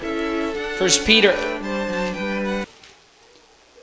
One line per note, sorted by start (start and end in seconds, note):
0.00 0.56 C#4
0.00 0.54 E4
0.00 1.06 A4
0.00 0.54 E5
0.54 2.64 D4
0.54 0.80 D4
0.54 1.07 F#5
0.80 1.05 C#4
1.05 1.32 B3
1.05 1.60 B4
1.05 1.61 G5
1.35 1.60 A3
1.60 1.87 G3
1.60 2.13 C5
1.60 2.13 A5
1.87 2.14 F#3
2.13 2.64 G3
2.13 2.64 B4
2.13 2.40 G5
2.45 2.64 F#5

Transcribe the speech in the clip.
First Peter.